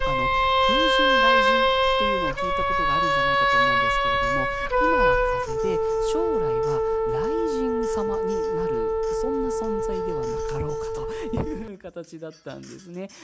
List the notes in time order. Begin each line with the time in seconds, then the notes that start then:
0.00 C5
2.36 C#5
4.70 B4
5.46 A4